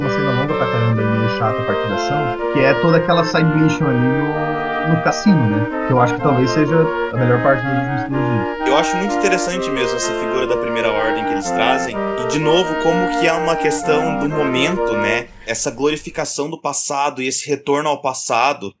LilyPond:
<<
  \new Staff \with { instrumentName = "flute" } { \time 4/4 \tempo 4 = 126 d''2. dis''4 | f''4 d''4 c''4 ais'4~ | ais'4 dis''2 ais'4 | dis''8 f''16 fis''16 f''8 dis''8 cis''4 dis''4 |
f''8 fis''8 gis''4 g''4 f''4 | dis''2 d''4 g''4 | f''4 dis''4 d''8 dis''8 f''4 | g''4 f''4 dis''4 d''4 | }
  \new Staff \with { instrumentName = "oboe" } { \time 4/4 b'4 c''4 b'4 c''4~ | c''4 ais'4. a'8 f'4 | g'1 | a'8 ais'8 c''4 ais'4 gis'4~ |
gis'4 ais'2. | c''2 ais'2 | a'4 ais'2.~ | ais'4 a'8 ais'8 c''8 a'8 ais'4 | }
  \new Staff \with { instrumentName = "clarinet" } { \time 4/4 g'4 a'4 g'2 | f'2~ f'8 dis'8 d'4 | dis'4 ais2 dis'4~ | dis'8 d'8 c'8 f'4. dis'4 |
cis'8 dis'8 f'4 dis'4 f'4 | g'4 f'2 dis'8 d'8 | c'4 g'4 f'8 dis'8 d'4 | dis'8 d'8 c'4 f'2 | }
  \new Staff \with { instrumentName = "bassoon" } { \time 4/4 g4 fis4 g4 c'8 ais8 | a4 ais4 f4 ais,4 | dis2. dis'8 d'8 | c'8 ais8 a4 ais4 c'4 |
cis'4 d'4 dis'4 d'4 | c'8 ais8 a4 ais4 dis4 | f4 g8 a8 ais2 | dis4 f8 g8 a8 f8 ais4 | }
>>